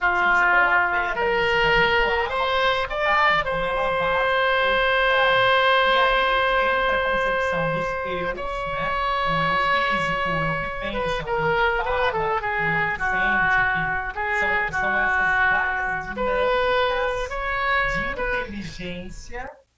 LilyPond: \new Staff \with { instrumentName = "oboe" } { \time 4/4 \tempo 4 = 104 f'2 ais'2 | c''4 d''4 c''2~ | c''1~ | c''2~ c''8 cis''4.~ |
cis''2. b'8 ais'8~ | ais'8 b'8 a'8 gis'4 fis'4.~ | fis'8 gis'4 fis'2~ fis'8 | b'2 cis''4. b'8 | }